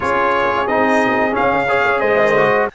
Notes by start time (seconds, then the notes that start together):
0.00 C#4 F4 G#4 C#5
0.67 C4 D#4 D#5
1.31 C#4 F5
1.38 C#4
1.68 G#4 C#5
2.00 G#3 C5 D#5
2.36 F#4